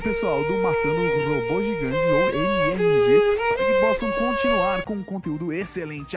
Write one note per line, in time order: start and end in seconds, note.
0.00 1.90 A#4
1.90 2.32 C5
2.32 2.74 C#5
2.77 3.37 G#4
3.37 3.56 A#4
3.56 3.98 C5
4.00 4.84 C#5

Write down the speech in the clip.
pessoal do Matando Robôs Gigantes ou MRG, para que possam continuar com um conteúdo excelente.